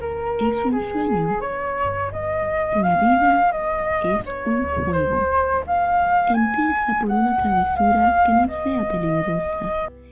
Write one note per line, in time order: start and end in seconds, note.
0.00 0.71 A#4
0.72 1.40 G#4
1.40 2.11 C#5
2.12 2.82 D#5
2.82 3.51 F5
3.51 4.22 D#5
4.25 4.92 C#5
4.92 5.63 C5
5.66 6.33 F5
6.33 7.04 G#5
7.07 7.75 F#5
7.75 8.46 F5
8.47 9.88 D#5